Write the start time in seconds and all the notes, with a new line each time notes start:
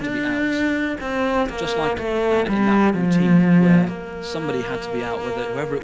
0.00 D4
1.00 C4
1.49 A#3
1.98 A3
2.48 G3
2.93 F3
3.87 A#3